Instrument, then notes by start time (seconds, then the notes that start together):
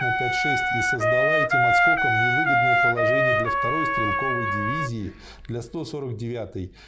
trumpet
0.00 F#5
0.99 D#5
1.50 F5
1.97 F#5
2.45 F5
2.96 D#5
3.45 C#5